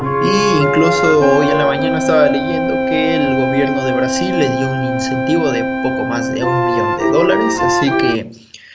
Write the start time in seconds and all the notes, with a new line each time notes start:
0.00 C#3 F4 G#4 C#5
0.57 C#4 F5
1.17 C4 C#5 G5
1.47 A#3
1.74 C4 E4 C5
6.40 F4 A5
6.98 E4 G4 A#5
7.14 B5
7.30 A#5
7.56 F4 A5
7.86 E4 G4 G5